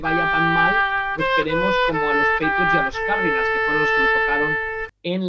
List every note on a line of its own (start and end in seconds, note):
0.04 1.18 G4
1.18 1.43 C5
1.48 1.92 B4
1.92 2.41 A4
2.41 2.90 G4
2.93 4.88 A4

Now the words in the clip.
vaya tan mal, pues esperemos como a los Patriots y a los Cardinals, que fueron los que me tocaron en